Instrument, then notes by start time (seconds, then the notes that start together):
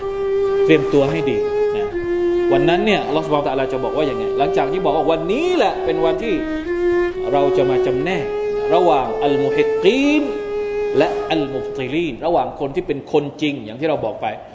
viola
0.00 G4
0.98 G#4
1.91 F4
2.87 G4
5.71 F#4
6.19 D#4
6.65 F4
7.12 F#4
8.08 G#4
9.04 A4
10.03 G#4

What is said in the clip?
เตรียมตัวให้ดีนะวันนั้นเนี่ยลอสบอลตะลาจะบอกว่าอย่างไง หลังจากที่บอกว่าวันนี้แหละเป็นวันที่เราจะมาจำแนกระหว่างอัลมุฮิกีนและอัลมุบติลีนระหว่างคนที่เป็นคนจริง อย่างที่เราบอกไป